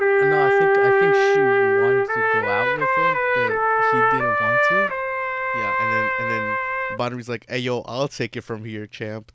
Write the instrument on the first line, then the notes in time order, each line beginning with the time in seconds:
trumpet
0.00 G4
2.08 A4
2.42 B4
2.80 C5
3.14 B4
3.49 A4
4.19 D5
4.90 C5